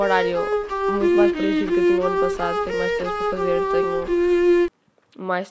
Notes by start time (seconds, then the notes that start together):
0.00 A#4
0.34 G#4
0.69 G4
1.01 F4
1.33 D#4
1.68 F4
2.01 G4
2.38 G#4
2.69 A#4
3.04 G#4
3.36 G4
4.07 F4